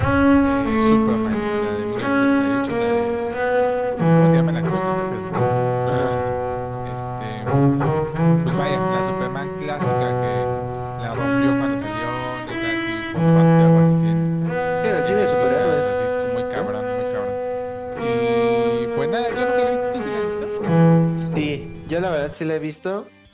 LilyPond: \new Staff \with { instrumentName = "double bass" } { \time 4/4 \tempo 4 = 90 cis'4 a4 gis4 cis'4 | ais4 b4 e4 fis4 | b,2.~ b,16 cis8 dis16~ | dis16 e8 fis2 b,4~ b,16~ |
b,8. cis'4 dis'4 e'4 e16~ | e4.~ e16 b2~ b16~ | b2. ais4~ | ais4 b4 gis4 e4 | }